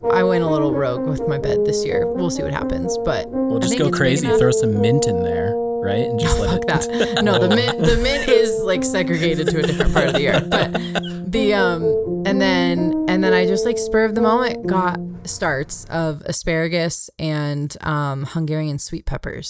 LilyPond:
\new Staff \with { instrumentName = "tuba" } { \time 4/4 \tempo 4 = 127 ais4 dis'8 cis'8 c'8 ais8 gis4 | ais8 c'8 cis'8 c'8 ais4 c'4 | f4 a4 ais2~ | ais1~ |
ais4. a4 c'4 f8~ | f1 | c'8 ais8 a8 f8 c'4 dis'4 | a2 ais4 f4 | }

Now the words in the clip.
I went a little rogue with my bed this year. We'll see what happens, but Well, I just go crazy. Throw some mint in there, right? And just let fuck it. that. No, the Oh. mint the mint is like segregated to a different part of the yard. But the um and then and then I just like spur of the moment got starts of asparagus and um Hungarian sweet peppers.